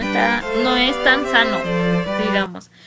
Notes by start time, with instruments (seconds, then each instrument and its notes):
0.00 cello G3, viola D4, violin B4 G5
0.40 cello A3, viola A4, violin C5 F5
0.82 cello B3, viola G4, violin D5
1.23 cello C4, violin C5 E5
1.63 cello F3, viola A4, violin D5
2.05 cello G3, viola G4, violin B4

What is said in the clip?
está, no es tan sano, digamos.